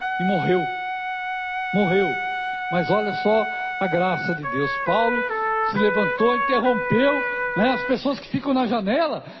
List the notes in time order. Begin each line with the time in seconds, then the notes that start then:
0.00 F#5
4.42 C#5
4.85 B4
5.29 A4
5.75 B4
6.17 C#5
6.64 B4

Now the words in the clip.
e morreu. Morreu. Mas olha só a graça de Deus. Paulo se levantou, interrompeu. Né? As pessoas que ficam na janela,